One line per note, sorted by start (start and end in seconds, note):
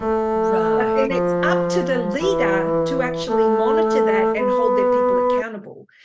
0.00 1.08 A3
1.08 2.17 F3
2.18 3.27 E3
3.27 4.36 A3
4.36 5.42 B3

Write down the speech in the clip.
Right. But then it's up to the leader to actually monitor that and hold their people accountable.